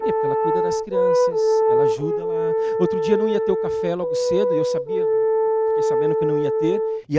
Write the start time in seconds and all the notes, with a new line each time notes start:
0.00 A4
0.90 B4
1.31 A4
1.98 G#4
2.20 A4
3.99 B4
4.86 A4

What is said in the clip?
quê? Porque ela cuida das crianças, ela ajuda lá. Outro dia não ia ter o café logo cedo, e eu sabia, fiquei sabendo que não ia ter, e